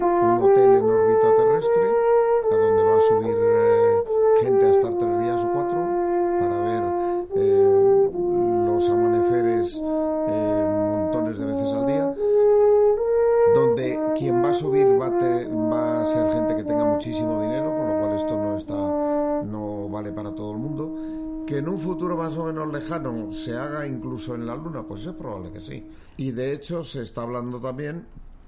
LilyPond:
\new Staff \with { instrumentName = "horn" } { \time 4/4 \tempo 4 = 74 f'8 g'8 a'4 ais'4 a'4 | ais'4 a'8 g'8 f'2~ | f'4 g'4 f'2 | dis'2 cis'4 gis'4 |
ais'4 dis'8 f'8 g'8 f'8 dis'4~ | dis'8 d'8 dis'2 d'4 | dis'1~ | dis'1 | }